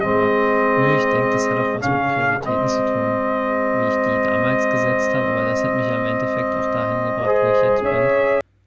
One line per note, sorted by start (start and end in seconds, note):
0.00 1.83 G#3
0.00 1.79 C4
0.00 7.22 G#4
0.00 1.80 D#5
1.79 2.42 C#3
1.79 2.39 C#4
1.79 2.41 F5
2.42 7.81 G#3
2.42 7.24 C4
2.42 7.84 D#5
7.23 8.41 G#4
7.23 7.83 C5
7.81 8.41 C#4
7.81 8.41 C#5
7.81 8.41 E5